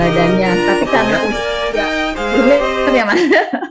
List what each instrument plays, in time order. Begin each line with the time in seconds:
0.00 cello D#4, viola G4, violin A#4 D#5
0.45 cello D4, viola F4, violin A#5
0.84 cello C4, viola G4, violin D#5 G#5
1.07 viola C5
1.26 cello A#3, viola A#4, violin D5
1.72 cello D#4, violin D#5 G5
2.14 cello G#3, viola G#4, violin C5 F5
2.37 cello A#3
2.57 cello C4, viola G4, violin D#5